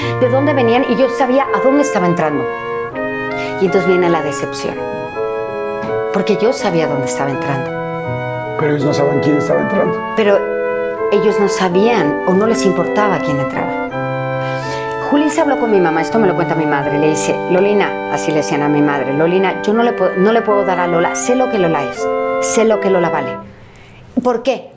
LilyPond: <<
  \new Staff \with { instrumentName = "trumpet" } { \time 4/4 \tempo 4 = 82 d''2 c''4 cis''4 | dis''8 f''16 fis''16 f''8 cis''8 gis''2 | fis''2 gis''8 fis''4. | e''4 d''8 cis''8 b'4 c''4 |
d''4 e''4. f''8 g''4 | a''4 fis''8 g''8 fis''4 g''4~ | g''2. d''4 | e''8 f''8 g''4 f''4 e''4 | }
  \new Staff \with { instrumentName = "horn" } { \time 4/4 ais'2 c''4 ais'4 | gis'2. cis''4~ | cis''4 b'2~ b'8 a'8 | gis'4 a'4 b'4 a'4 |
g'2 c''8 b'8 c''4 | a'2. b'4~ | b'1 | c''4 d''4 c''4 b'4 | }
  \new Staff \with { instrumentName = "trombone" } { \time 4/4 f'1 | dis'4 cis'4. dis'8 e'4~ | e'4 dis'4 e'4 dis'4 | b4 a4 e'2 |
d'4 c'8 b8 c'8 d'8 e'4~ | e'4 d'2.~ | d'2. g'4~ | g'2 c'4 e'4 | }
  \new Staff \with { instrumentName = "tuba" } { \time 4/4 ais,4 ais4 a4 ais4 | c'4 cis'4. b8 a8 gis8 | a4 b4 e4 b,4 | e4 fis4 gis4 a4 |
b4 c'2 c4 | cis'4 d'4 d4 g4~ | g1 | c'4. b8 a4 g4 | }
>>